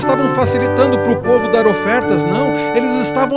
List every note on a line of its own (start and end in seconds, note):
0.00 0.39 D3
0.00 0.20 D4
0.00 0.40 F#4
0.00 0.41 A4
0.20 0.40 C4
0.39 1.20 G2
0.39 1.24 B3
0.39 1.20 D4
0.39 1.22 G4
1.20 2.03 F#3
1.20 3.32 D4
1.20 3.31 A4
1.20 2.02 D5
2.02 2.43 D3
2.02 3.32 F#5
2.43 3.32 D4